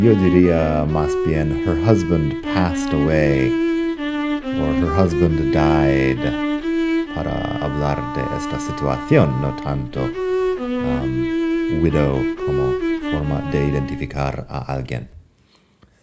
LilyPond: \new Staff \with { instrumentName = "viola" } { \time 4/4 \tempo 4 = 136 cis'4 b4 fis'4 e'4~ | e'4. d'8 cis'4 e'4~ | e'4 d'4 c'4 g'8 f'8 | e'2 d'4 e'4 |
d'1~ | d'2~ d'8 e'8 fis'4 | b4 e'2 d'8 e'8 | fis'4 e'8 d'8 cis'2 | }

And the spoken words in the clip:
yo diría más bien her husband passed away or her husband died para hablar de esta situación, no tanto um, widow como forma de identificar a alguien.